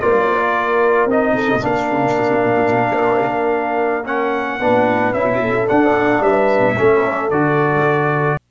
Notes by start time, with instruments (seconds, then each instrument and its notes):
0.00 tuba A#3, trombone F4, horn A#4, trumpet D5
1.06 tuba C4, trombone D#4, trumpet D#5
1.34 horn A4
1.60 tuba A#3, trombone D4, horn A#4, trumpet F5
4.05 trombone C#4, trumpet F#5
4.59 tuba B3, trombone D4, horn B4
5.13 tuba C#4, trombone E4, trumpet E5
5.40 horn A4
5.67 trombone D4, tuba D4, trumpet F#5
6.20 tuba G3, horn B4, trumpet E5
6.74 tuba A3, trombone C#4, horn A4
7.30 tuba D3, trombone F#4, trumpet D5